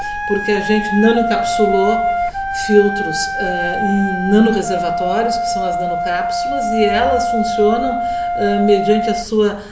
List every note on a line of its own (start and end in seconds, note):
0.00 1.14 G#5
1.14 2.30 F5
2.32 4.62 G5
4.62 9.24 F5